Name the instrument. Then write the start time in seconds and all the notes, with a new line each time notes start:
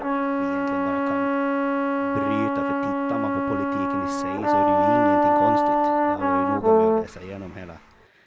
trombone
0.00 C#4
4.42 D4
6.18 C#4
6.60 A3